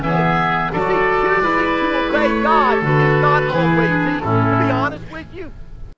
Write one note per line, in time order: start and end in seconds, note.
0.00 0.70 E3
0.00 0.72 B3
0.00 0.72 G#4
0.00 0.72 E5
0.72 1.39 F#3
0.72 1.40 F#4
0.72 1.42 A4
0.72 2.11 D5
1.39 2.09 G#3
1.39 2.45 E4
1.39 2.47 B4
2.11 2.81 A3
2.11 2.81 C#5
2.47 2.65 F#4
2.47 3.52 A4
2.65 2.82 G4
2.81 3.51 D3
2.81 3.52 F#4
2.81 4.20 B4
3.52 4.22 E3
3.52 3.86 E4
3.52 4.22 G#4
3.86 4.21 D4
4.20 4.93 A2
4.20 4.92 C#4
4.20 4.93 E4
4.20 4.90 A4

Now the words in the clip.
do. You see, choosing to obey God is not always easy. To be honest with you,